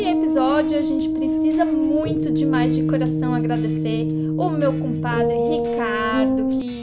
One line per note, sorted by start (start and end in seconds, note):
0.00 2.03 D#4
2.05 5.10 D#3
5.12 6.12 A#3
6.12 6.61 C4